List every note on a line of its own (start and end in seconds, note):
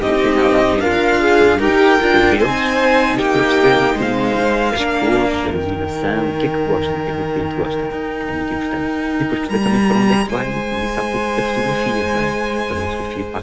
0.00 0.79 C4
0.00 0.80 D#4
0.00 0.79 G4
0.00 0.80 D#5
0.79 1.58 D4
0.79 1.58 F4
0.79 1.19 A#4
0.79 1.59 F5
1.19 1.58 G#4
1.58 1.97 D#4
1.58 1.99 G4
1.58 2.37 A#4
1.58 2.39 G5
2.00 2.38 D4
2.00 2.38 F4
2.38 3.17 C4
2.38 4.75 D#4
2.38 3.16 C5
2.38 3.18 G#5
3.16 3.94 A#3
3.16 3.95 G4
3.16 3.97 G5
3.94 4.73 G#3
3.94 4.75 C5
4.01 5.54 F5
4.75 5.53 A#3
4.75 5.55 D4
4.75 10.27 A#4
5.53 7.90 D#3
5.53 13.41 D#4
5.53 9.49 G5
7.90 9.48 D#4
9.49 10.26 G3
9.49 10.28 A#5
10.26 13.41 G#3
10.26 13.41 C5
10.26 13.41 G#5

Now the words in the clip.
não tem nada a ver o tipo de produto com o deles, mas para perceber um bocadinho as cores, a iluminação, o que é que gostam, o que é que o cliente gosta. É muito importante. E depois perceber também para onde é que vai, como disse há pouco, a fotografia, não é? Fazer uma fotografia para a